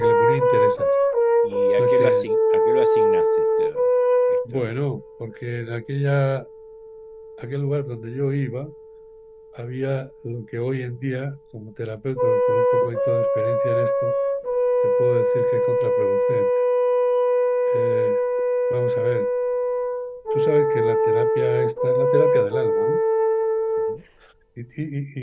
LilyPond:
\new Staff \with { instrumentName = "horn" } { \time 4/4 \tempo 4 = 80 ais'8 b'8 cis''8 ais'8 b'4 a'4~ | a'4 b'4 a'2~ | a'1~ | a'1~ |
a'16 b'4 cis''2 b'8.~ | b'1~ | b'2. a'4~ | a'4 b'4 a'2 | }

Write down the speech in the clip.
que le ponía interés a esto. ¿Y a No qué lo, que, asign- a qué lo asignaste esto? esto? bueno, porque en aquella, aquel lugar donde yo iba, había lo que hoy en día, como terapeuta con un poquito de experiencia en esto, te puedo decir que es contraproducente. Eh, vamos a ver, tú sabes que la terapia esta es la terapia del alma, ¿no? Ujú. Y, y-